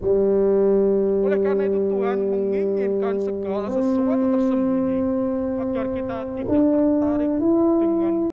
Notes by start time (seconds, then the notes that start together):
0.01 G3
3.67 C4
6.48 D4
7.39 E4